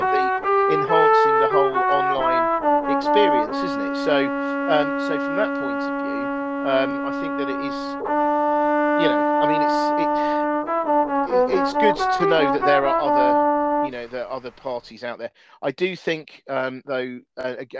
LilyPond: \new Staff \with { instrumentName = "trombone" } { \time 4/4 \tempo 4 = 138 fis'4 g'4 a'4. g'8 | fis'4 e'4 d'8 cis'8 d'4 | cis'1~ | cis'1~ |
cis'2~ cis'8 d'4.~ | d'1~ | d'8 e'8 d'8 cis'8 b8 cis'8 d'8 fis'8 | g'8 cis'8 fis'8 e'8 d'2 | }